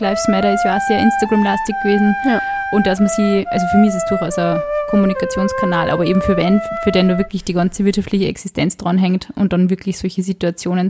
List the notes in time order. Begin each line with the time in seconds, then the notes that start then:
0.00 E5
0.39 F5
0.71 G5
1.24 A5
1.69 G5
2.96 E5
3.45 F5
3.85 E5
4.29 D5
5.14 C5
6.00 D5
6.43 E5